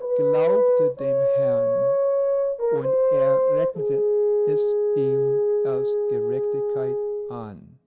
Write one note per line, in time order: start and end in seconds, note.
0.00 0.94 B4
0.97 2.59 C#5
2.59 2.81 A#4
2.81 3.75 C5
3.75 7.50 G#4